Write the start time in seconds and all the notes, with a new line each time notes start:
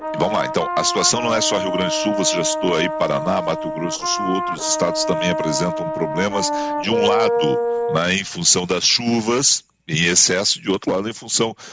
0.00 D#4
0.59 F4
1.13 D#4
4.01 F4
4.58 D#4
6.29 D4
6.88 A#3